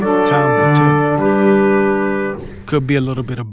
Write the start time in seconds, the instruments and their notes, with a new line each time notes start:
0.00 double bass F#3, saxophone D4, clarinet A4, trumpet D5
0.60 double bass D3
1.16 double bass G3, clarinet G4, trumpet B4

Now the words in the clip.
Time will tell. Could be a little bit of